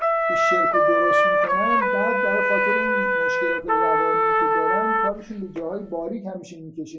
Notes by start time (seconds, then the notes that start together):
0.00 E5
0.73 D5
1.47 C#5
1.81 B4
3.68 A4